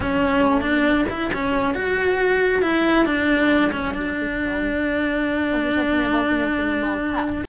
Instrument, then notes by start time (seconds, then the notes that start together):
cello
0.00 C#4
0.61 D4
1.09 E4
1.33 C#4
1.74 F#4
2.62 E4
3.05 D4
3.71 C#4
3.94 D4